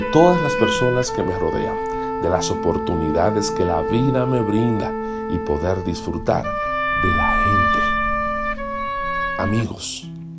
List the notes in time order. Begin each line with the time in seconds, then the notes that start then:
0.00 B4
1.06 A4
6.42 D5
8.56 C#5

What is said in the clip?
todas las personas que me rodean, de las oportunidades que la vida me brinda y poder disfrutar de la gente. Amigos,